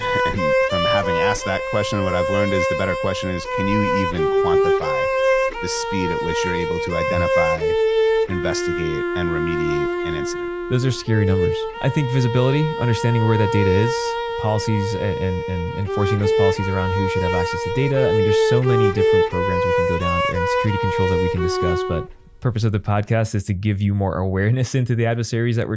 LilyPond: \new Staff \with { instrumentName = "violin" } { \time 4/4 \tempo 4 = 87 b'8 c''8 d''8 b'8 c''2~ | c''4 b'4 g'4 c''4 | ais'2 c''4 a'4 | f'1 |
a'4 ais'2.~ | ais'2. g'8 a'8 | ais'2 a'4 g'8 a'8 | b'4 cis''8 b'8 ais'4 fis'4 | }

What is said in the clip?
and from having asked that question, what I've learned is the better question is, can you even quantify the speed at which you're able to mm-hmm. identify, investigate, and remediate an incident? Those are scary numbers. I think visibility, understanding where that data is, policies and, and, and enforcing those policies around who should have access to data. I mean, there's so many different programs we can go down and security controls that we can discuss, but purpose of the podcast is to give you more awareness into the adversaries that we're